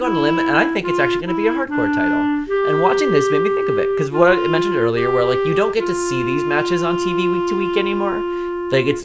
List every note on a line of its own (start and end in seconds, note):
0.00 0.81 E4
0.81 1.22 F4
1.23 1.64 E4
1.67 2.46 D4
2.46 4.10 G4
4.10 4.92 F4
4.93 5.75 G4
5.77 9.03 F4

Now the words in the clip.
go on a limb, and I think it's actually going to be a hardcore title. And watching this made me think of it because what I mentioned earlier, where like you don't get to see these matches on TV week to week anymore. Like it's